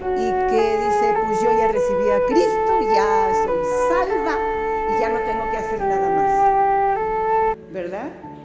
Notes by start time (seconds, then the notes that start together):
0.00 F#4
0.57 G#4
1.14 A4
1.73 B4
2.31 A4
3.47 B4
4.09 A4
5.79 G4
6.95 A4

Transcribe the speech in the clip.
y que dice, pues yo ya recibí a Cristo, ya soy salva y ya no tengo que hacer nada más. ¿Verdad?